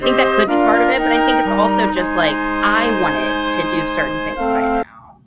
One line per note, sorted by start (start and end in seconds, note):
0.00 0.46 C4
0.00 0.46 G4
0.00 0.47 C5
0.00 0.47 D#5
0.46 0.95 D4
0.46 0.95 F4
0.46 1.92 A#4
0.46 0.96 F5
0.97 1.44 D#4
0.97 4.35 D#4
0.97 1.46 G5
1.44 1.93 G3
1.44 1.95 A#5
1.94 4.36 G#3
1.94 4.83 C5
1.94 4.36 G#5
4.36 4.83 A3
4.36 4.83 C4
4.36 4.83 F5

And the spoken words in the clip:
I think that could be part of it, but I think it's also just like I wanted to do certain things by now.